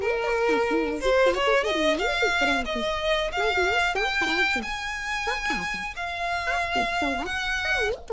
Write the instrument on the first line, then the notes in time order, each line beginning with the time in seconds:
violin
0.01 A#4
1.00 C5
1.34 C#5
1.64 D#5
1.98 F5
2.65 D#5
3.31 F5
3.95 G5
4.62 G#5
5.96 F5
7.25 F#5